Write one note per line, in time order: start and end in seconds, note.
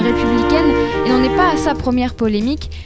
0.00 0.91 A#2
0.00 0.90 D4
0.00 0.88 F4
0.00 1.78 A#4
0.90 1.80 D#3
0.90 1.78 D#4
0.90 1.79 G4